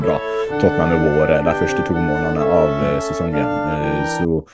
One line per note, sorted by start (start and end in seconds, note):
0.00 0.48 A3
0.00 0.47 E4
0.00 1.42 A4
0.00 0.49 C#5
0.48 0.96 D3
0.48 2.37 D4
0.48 1.44 F#5
0.97 1.43 D4
1.43 1.67 B3
1.43 1.90 G4
1.43 1.91 G5
1.67 1.91 C4
1.91 2.37 D4
1.91 3.80 A4
1.91 2.37 F#5
2.37 3.31 A3
2.37 3.31 C#4
2.37 3.31 E5
3.31 4.25 D4
3.31 3.78 D4
3.31 3.78 F5
3.79 4.25 E3
3.79 4.25 A#4
3.79 4.25 G5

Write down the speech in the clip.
bra Tottenham har vært de første to månedene av uh, sesongen. Uh, så